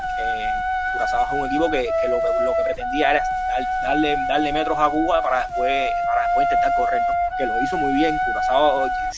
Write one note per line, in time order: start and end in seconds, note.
0.00 1.82 F#5
1.84 2.75 E5
2.78 5.49 F#5
5.49 7.29 F5
7.29 9.11 F#5